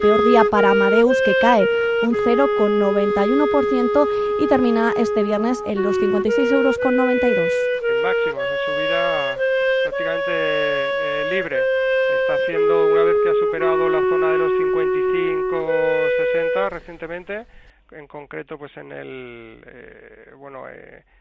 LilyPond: \new Staff \with { instrumentName = "clarinet" } { \time 4/4 \tempo 4 = 115 gis'4 ais'4 c''4 ais'4 | gis'1~ | gis'2. fis'4 | ais'4 b'2 ais'4 |
cis''2 c''4 cis''4~ | cis''2 c''2 | gis'2 fis'2~ | fis'2 b'2 | }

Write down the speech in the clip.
Peor día para Amadeus, que cae un 0,91% y termina este viernes en los 56,92 euros. En máximos, en subida prácticamente eh, libre. Está haciendo, una vez que ha superado la zona de los 55,60 recientemente, en concreto pues en el, eh, bueno, eh,